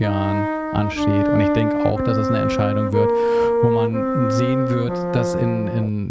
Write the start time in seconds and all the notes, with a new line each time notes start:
0.00 D#4
0.95 D4
1.94 C4
2.92 A#3
3.91 C4
4.86 F3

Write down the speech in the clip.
Jahren ansteht. Und ich denke auch, dass es eine Entscheidung wird, wo man sehen wird, dass in, in